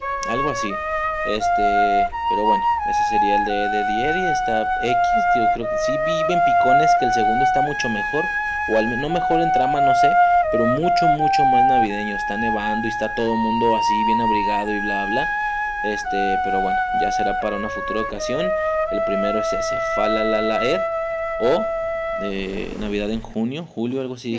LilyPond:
\new Staff \with { instrumentName = "flute" } { \time 4/4 \tempo 4 = 86 cis''4 dis''4 f''4 ais''4 | gis''4 fis''2 f''4 | dis''4 f''4 fis''4 gis''4~ | gis''4 fis''4 f''4 dis''8 f''8 |
g''4 gis''2 ais''4~ | ais''4 gis''2 fis''4~ | fis''4 cis''4 dis''4 e''4~ | e''1 | }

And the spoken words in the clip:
algo así. Este, pero bueno, ese sería el de, de está X, yo creo que sí viven picones que el segundo está mucho mejor, o al no mejor en trama, no sé, pero mucho, mucho más navideño, está nevando y está todo el mundo así bien abrigado y bla, bla. Este, pero bueno, ya será para una futura ocasión. El primero es ese, Fala la la Ed, o de Navidad en junio, julio, algo así Sí.